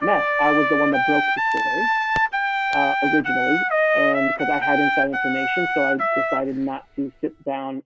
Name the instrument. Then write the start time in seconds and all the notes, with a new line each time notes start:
trumpet
0.00 D5
0.93 G5
1.37 A5
2.31 G5
3.24 F#5
3.70 D#5
4.14 E5
4.38 F#5
4.61 G5
5.12 F#5
5.98 E5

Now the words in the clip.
mess. I was the one that broke the story uh, originally, and because I had inside information, so I decided not to sit down